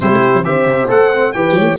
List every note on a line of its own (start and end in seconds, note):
0.00 0.43 C3
0.00 0.44 E4
0.00 0.46 G4
0.00 0.44 C5
0.43 0.88 C4
0.43 0.88 G4
0.43 1.35 C5
0.43 0.89 E5
0.88 1.33 A3
0.88 1.10 A4
0.88 1.32 F#5
1.13 1.34 C4
1.32 1.76 E3
1.32 1.76 G4
1.32 1.54 B4
1.32 1.76 G5
1.54 1.76 C#5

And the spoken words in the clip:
yo les preguntaba, ¿qué es